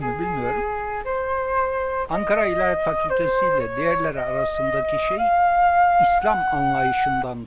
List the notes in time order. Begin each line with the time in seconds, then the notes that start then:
0.00 G#4
1.04 C5
2.11 D#5
3.09 C5
3.59 C#5
4.14 D#5
5.17 F5
6.20 F#5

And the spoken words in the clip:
mi bilmiyorum. Ankara İlahiyat Fakültesi ile diğerleri arasındaki şey İslam anlayışından